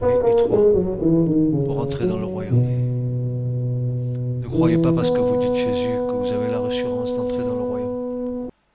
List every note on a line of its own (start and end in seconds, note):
0.01 0.22 B3
0.22 0.47 A#3
0.51 0.73 G#3
0.73 0.98 F#3
1.01 1.26 E3
1.26 1.51 D#3
1.51 2.01 C#3
2.01 2.50 F#3
2.50 4.50 B2
4.53 4.99 E3
4.99 8.49 B3